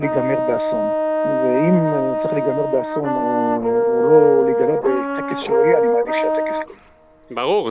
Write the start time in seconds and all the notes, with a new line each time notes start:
0.00 D#4
3.03 D4
3.61 A#3
4.85 C#4
5.47 A#3
6.06 D#4